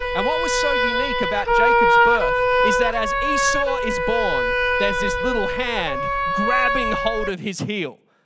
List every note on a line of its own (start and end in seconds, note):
0.00 1.45 B4
1.46 2.19 A#4
2.19 2.92 B4
2.93 3.66 C#5
3.66 5.85 B4
5.86 7.31 C#5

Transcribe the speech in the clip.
And what was so unique about Jacob's birth is that as Esau is born, there's this little hand grabbing hold of his heel.